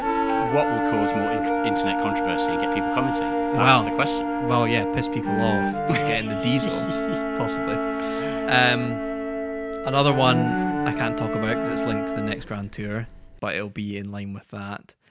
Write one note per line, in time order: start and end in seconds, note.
0.00 0.48 C#4
0.00 0.46 E4
0.00 1.43 A4
0.00 0.24 A5
0.27 0.48 G5
0.46 6.18 D4
0.46 1.41 D4
0.46 5.24 F5
1.41 5.22 A#3
1.41 5.72 A#4
5.24 5.71 G3
5.24 5.71 G5
5.71 6.19 D3
5.71 12.39 A4
5.71 6.19 F5
6.20 10.00 A3
6.20 10.00 C#4
6.20 10.02 E5
10.00 10.23 D3
10.00 11.43 D4
10.00 10.94 F#5
10.24 10.47 E3
10.48 10.70 F#3
10.70 10.94 D3
10.94 12.37 A3
10.94 12.37 E5
11.43 12.38 C#4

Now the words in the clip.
What will cause more in- internet controversy and get people commenting? That's Well, the question. Well, yeah, piss people off by getting the diesel, possibly. Um, another one I can't talk about because it's linked to the next Grand Tour, but it'll be in line with that.